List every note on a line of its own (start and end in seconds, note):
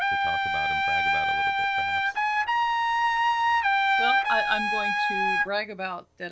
0.00 2.12 G5
2.15 2.45 G#5
2.46 3.63 A#5
3.63 4.23 G5
4.24 5.45 G#5